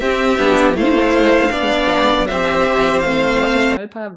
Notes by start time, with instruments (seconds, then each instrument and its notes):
0.00 viola C4, cello C4, violin G4 E5
0.38 cello B3, viola D4
0.73 cello A3, viola E4, violin C5 F5
1.51 cello B3, viola D4, violin D5
2.26 cello C4, viola G4, violin C5 E5
3.00 cello A3, viola C4, violin F5